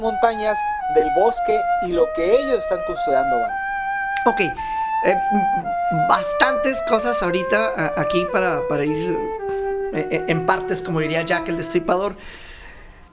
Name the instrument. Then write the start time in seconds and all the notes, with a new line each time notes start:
flute
0.00 F#5
0.30 G#5
0.80 F#5
1.34 F5
1.89 D#5
2.95 F5
3.47 G5
4.56 A5
5.08 G5
5.63 F5
6.15 D5
6.70 E5
6.96 D5
7.22 C5
7.79 D5
8.28 B4
8.85 A4
9.38 G4
9.91 F#4
10.97 E4